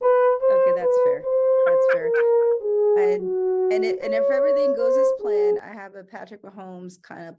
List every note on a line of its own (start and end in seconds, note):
0.01 0.40 B4
0.40 0.80 C5
0.81 1.21 B4
1.22 2.00 C5
2.00 2.60 A#4
2.60 3.18 G#4
3.18 3.98 F#4
4.00 4.77 C#5
4.77 5.17 C5
5.19 5.59 G#4